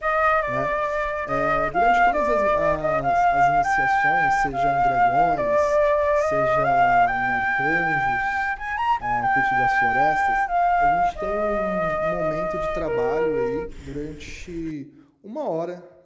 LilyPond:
\new Staff \with { instrumentName = "flute" } { \time 4/4 \tempo 4 = 140 dis''4 d''2 dis''4 | f''4 d''4. dis''8 f''4~ | f''8 g''2 f''4.~ | f''8 d''2 dis''4 f''8~ |
f''8 g''2.~ g''8 | gis''8 ais''8 gis''8 g''2~ g''8~ | g''8 f''4. dis''2~ | dis''2 ais'2 | }